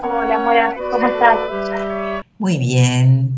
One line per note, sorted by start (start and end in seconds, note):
0.00 0.75 A#3
0.00 0.75 C#4
0.00 0.75 C#5
0.00 0.74 F#5
0.75 1.12 B3
0.75 1.47 F#4
0.75 1.86 B4
0.75 1.47 D5
1.12 1.49 A3
1.47 2.22 G3
1.47 2.21 G4
1.47 2.21 E5
1.88 2.22 C#5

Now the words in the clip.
Hola Mora, ¿cómo estás? Muy bien.